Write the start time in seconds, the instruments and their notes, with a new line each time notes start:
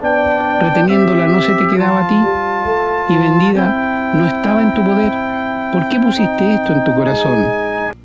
0.00 tuba B3, trombone D4, horn D5, trumpet G5
0.88 tuba C4, trombone G4, horn C5, trumpet E5
1.76 tuba F3, trombone F4, trumpet A5
2.21 tuba G3
2.64 tuba A3
3.07 tuba F3
3.54 tuba C4, trombone E4, trumpet G5
6.16 trombone D#4
7.04 tuba G#3, trumpet G#5